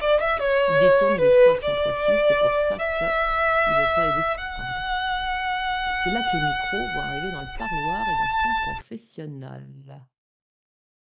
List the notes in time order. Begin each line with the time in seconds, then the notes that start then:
0.00 D5
0.20 E5
0.39 C#5
1.18 B4
1.62 D5
2.78 E5
4.37 F#5
7.59 A5